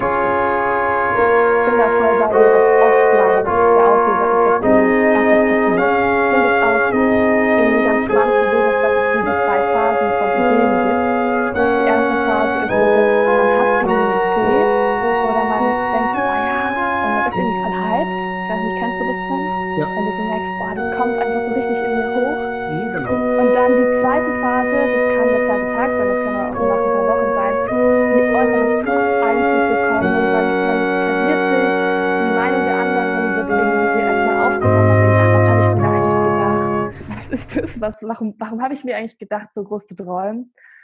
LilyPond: <<
  \new Staff \with { instrumentName = "trumpet" } { \time 4/4 \tempo 4 = 52 cis''2 dis''4 cis''4 | dis''4 f''4 dis''4 gis''4 | f''2 fis''4 gis''4 | ais''2 gis''4 ais''4~ |
ais''2 fis''2 | dis''2. cis''4 | dis''4 f''4 fis''2~ | fis''4 f''4 dis''4 cis''4 | }
  \new Staff \with { instrumentName = "horn" } { \time 4/4 gis'4 ais'4 c''4 ais'4 | gis'2. c''4 | cis''2. b'4 | ais'8 b'8 cis''2.~ |
cis''1 | b'2. cis''4 | b'8 ais'8 gis'4 ais'2~ | ais'4 gis'8 fis'4 f'4. | }
  \new Staff \with { instrumentName = "trombone" } { \time 4/4 f'2 fis'4 f'4 | dis'4 cis'4 dis'4 gis'4~ | gis'2 cis'4 dis'8 f'8 | fis'2~ fis'8 f'8 fis'4~ |
fis'1~ | fis'1~ | fis'4 cis'2.~ | cis'2 c'4 gis4 | }
  \new Staff \with { instrumentName = "tuba" } { \time 4/4 cis'4 ais4 a4 ais4 | c'4 cis'4 c'4 gis4 | cis'4 b4 ais4 gis4 | fis8 gis8 ais8 b8 cis'4 fis4~ |
fis2 ais2 | b2. ais4 | b4 cis'4 fis2~ | fis4 gis4 gis,4 cis4 | }
>>